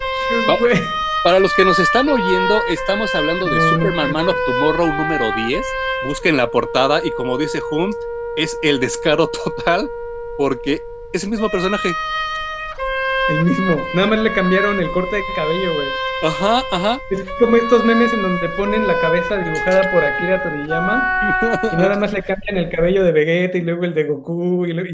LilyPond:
\new Staff \with { instrumentName = "oboe" } { \time 4/4 \tempo 4 = 87 c''4 dis''4 d''4 ais'4 | c''4 d''8 c''8 b'4 g'4 | c''4 ais'2.~ | ais'1~ |
ais'8 dis''2 c''4 cis''8 | c''8 cis''4 c''2~ c''8~ | c''4 cis''2 b'4 | gis'2 fis'2 | }